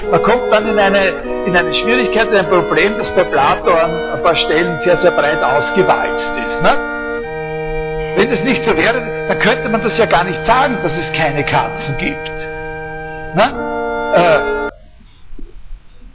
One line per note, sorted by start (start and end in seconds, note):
0.00 0.60 G#3
0.00 0.63 B3
0.00 1.20 G#4
0.00 1.22 F5
0.63 1.22 A#3
0.63 1.23 C#4
1.22 1.80 B3
1.22 4.83 D#4
1.22 2.43 F#4
1.22 2.42 D#5
1.80 2.41 A#3
2.41 3.61 G#3
2.41 3.62 B4
2.41 3.02 F5
3.02 3.30 F#5
3.30 3.60 G#5
3.63 7.21 A#3
3.63 14.10 A#4
3.63 4.22 F#5
4.22 7.21 F5
4.83 7.23 D4
7.21 13.51 D#3
7.21 13.53 D#4
7.21 13.51 G5
13.51 14.69 A#3
13.51 14.69 D4
13.51 14.69 F5
14.10 14.69 G#4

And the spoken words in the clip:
Man kommt dann in eine, in eine Schwierigkeit, ein Problem, das bei Plato an ein paar Stellen sehr, sehr breit ausgewalzt ist. Ne? Wenn das nicht so wäre, dann könnte man das ja gar nicht sagen, dass es keine Katzen gibt. Ne? Äh,